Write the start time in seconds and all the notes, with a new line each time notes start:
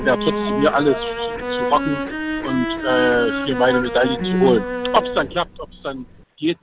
0.00 G#3
0.69 A#3
1.40 B3
1.73 C#4
2.10 D#4
2.46 E4
2.79 D#4
3.15 C#4
3.51 B3
3.84 A#3
4.20 F#3
4.54 B3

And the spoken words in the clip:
werde trotzdem hier alles zu rocken und äh, hier meine Medaille zu holen. Ob es dann klappt, ob es dann geht